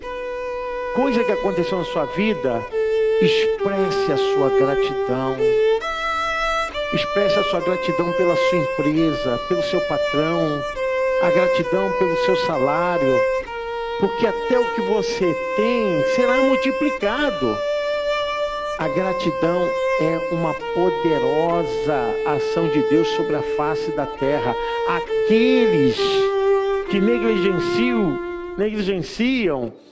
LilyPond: \new Staff \with { instrumentName = "violin" } { \time 4/4 \tempo 4 = 67 b'2. a'4 | g'2 a'8 e''4 d''8~ | d''8 c''4. d''2 | c''4 b'4 c''4 ais'4~ |
ais'4 c''2 d''4~ | d''4 c''2 ais'4 | a'2. ais'4 | a'4 g'4 f'2 | }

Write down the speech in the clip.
coisa que aconteceu na sua vida, expresse a sua gratidão. Expresse a sua gratidão pela sua empresa, pelo seu patrão, a gratidão pelo seu salário, porque até o que você tem será multiplicado. A gratidão é uma poderosa ação de Deus sobre a face da terra. Aqueles que negligenciam, negligenciam